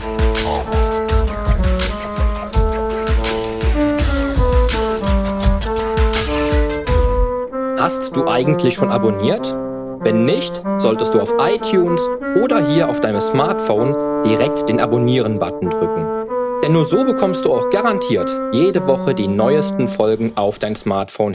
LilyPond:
\new Staff \with { instrumentName = "bassoon" } { \time 4/4 \tempo 4 = 96 a,4 a4 gis8 fis8 gis4 | a4 a,4 d'8 cis'8 b8 a8 | g4 a4 d4 b4 | c'4 e8 f8 g4 c4 |
f4 g8 a8 ais8 a8 b8 cis'8 | d'4 a4 d2~ | d4 a4 b4 c'4 | b4 c'4 fis4 g4 | }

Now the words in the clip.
Hast du eigentlich schon abonniert? Wenn nicht, solltest du auf iTunes oder hier auf deinem Smartphone direkt den Abonnieren-Button drücken. Denn nur so bekommst du auch garantiert jede Woche die neuesten Folgen auf dein Smartphone